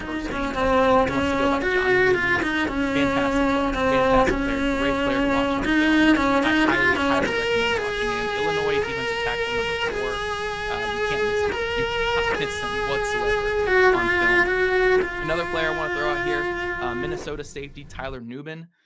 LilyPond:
\new Staff \with { instrumentName = "cello" } { \time 4/4 \tempo 4 = 112 dis'8 cis'8 c'4 cis'4 fis'4 | f'8 dis'8 cis'2 c'4 | cis'2~ cis'8 dis'4 cis'8 | dis'8 f'8 cis'8 ais'4 gis'4.~ |
gis'8 ais'2 gis'4.~ | gis'4. ais'4. gis'4~ | gis'4. fis'8 f'4 fis'4 | f'1 | }